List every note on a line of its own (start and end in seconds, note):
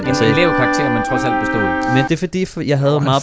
0.00 1.06 B3
0.00 1.03 D4
0.00 1.06 D5
0.00 2.08 G5
1.06 2.08 C4
1.06 2.08 D#4
1.06 2.08 G4